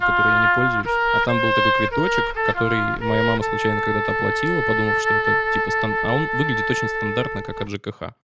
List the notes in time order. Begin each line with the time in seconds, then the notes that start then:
0.00 F4
0.85 A#4
1.27 C5
1.91 A#4
2.35 A4
2.54 F4
3.00 A#4
3.40 A4